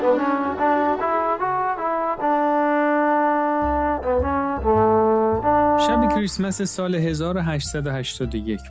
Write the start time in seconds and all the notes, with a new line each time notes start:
0.00 B3
0.16 C#4
0.58 D4
1.00 E4
1.39 F#4
1.77 E4
2.21 D4
4.02 B3
4.21 C#4
4.61 A3
5.42 D4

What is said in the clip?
شب کریسمس سال 1881